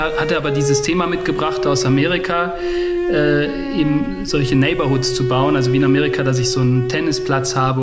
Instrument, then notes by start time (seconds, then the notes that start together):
viola
0.00 A#4
0.44 G#4
0.87 F#4
2.57 F4
3.42 C#4
4.28 F#4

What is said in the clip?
hat, hat er aber dieses Thema mitgebracht aus Amerika, äh, eben solche Neighborhoods zu bauen, also wie in Amerika, dass ich so einen Tennisplatz habe